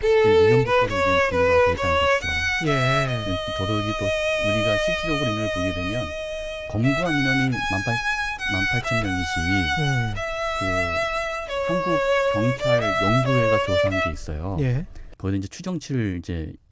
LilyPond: \new Staff \with { instrumentName = "violin" } { \time 4/4 \tempo 4 = 136 a'4. b'8 cis''4 b'4 | cis''4 fis''4 e''4 dis''4~ | dis''1~ | dis''2.~ dis''8 e''8 |
fis''4 gis''2 fis''4 | e''8 fis''2~ fis''8 e''4~ | e''2 cis''2~ | cis''8 d''8 e''4 cis''4 d''8 e''8 | }